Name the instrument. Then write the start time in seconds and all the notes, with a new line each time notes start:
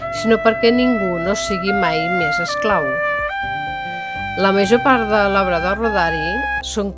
trumpet
0.00 E5
1.66 F5
2.48 D5
3.28 G5
5.81 G#5